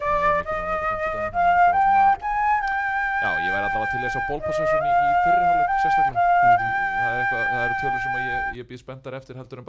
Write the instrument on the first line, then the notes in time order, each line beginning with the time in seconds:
flute
0.00 D5
0.44 D#5
1.32 F5
1.72 G5
2.21 G#5
2.61 G5
4.39 D#5
4.80 F5
5.67 G5
6.14 F5
6.57 G5